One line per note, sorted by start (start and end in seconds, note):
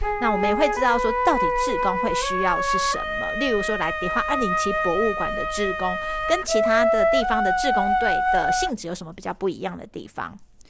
0.01 0.75 G#4
0.75 2.21 B4
2.21 2.93 C#5
2.93 6.45 D#5
6.47 7.21 E5
7.21 8.69 F#5